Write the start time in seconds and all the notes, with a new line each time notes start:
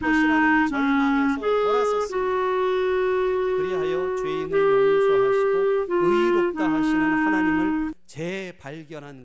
0.01 D#4
0.69 C#4
1.39 G#4
2.09 F#4
4.50 G4
5.87 F4
6.52 D#4